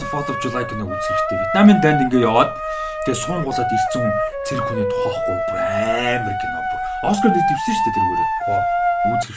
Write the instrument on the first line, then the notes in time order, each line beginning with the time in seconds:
flute
0.00 C#5
0.86 D#5
1.26 E5
1.66 F#5
2.10 D#5
3.47 F#5
3.87 D#5
4.31 C#5
4.73 B4
5.13 E5
5.97 F#5
7.15 G5
7.56 A5
8.39 F5